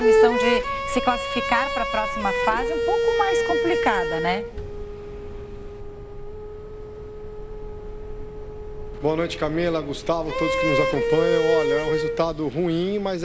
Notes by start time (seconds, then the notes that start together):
0.00 A4
0.30 B4
0.63 C#5
2.21 B4
2.56 A#4
4.49 G#4
10.29 C5
10.95 A#4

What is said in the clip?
missão de se classificar para a próxima fase um pouco mais complicada, né? Boa noite, Camila, Gustavo, todos que nos acompanham. Olha, é um resultado ruim, mas